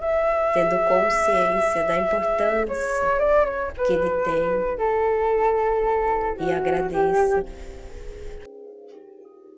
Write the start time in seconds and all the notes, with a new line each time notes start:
0.00 E5
2.68 C#5
3.19 D5
3.44 C#5
3.77 B4
4.78 A4
6.36 F#4
6.92 G4